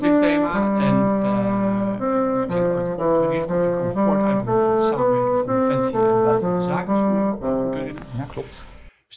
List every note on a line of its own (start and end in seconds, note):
0.00 0.49 D4
0.53 1.98 G3
1.98 2.47 C4
2.48 2.97 F3
2.97 3.46 E3
3.47 3.94 F3
3.94 4.43 G3
4.46 4.95 A3
4.95 5.44 B3
5.46 5.92 C4
5.92 6.40 A3
6.40 6.86 F3
6.86 7.35 G3
7.40 7.89 C3